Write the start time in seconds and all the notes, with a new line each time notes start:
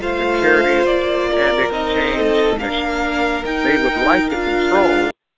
0.00 A3 F4 C5 F5
0.85 A#3 D5
1.31 A#4
1.70 C4 D#4 D#5
2.17 A4
2.58 A#3 D4 A#4 F5
3.44 D#4 G5
4.29 D4 F4 F5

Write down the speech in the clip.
Securities and Exchange Commission. They would like to control